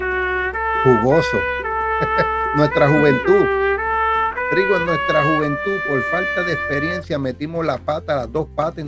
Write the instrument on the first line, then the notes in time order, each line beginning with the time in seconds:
trumpet
0.00 F#4
0.53 A4
1.10 B4
1.63 A4
2.70 B4
3.24 G4
3.77 A4
4.35 B4
4.86 C#5
5.41 D5